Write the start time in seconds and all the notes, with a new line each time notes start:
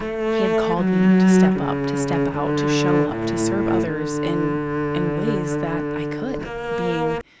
0.00 A3
0.77 F#3
1.55 C#3
2.34 D3
3.10 A2
3.87 D3
6.45 A#3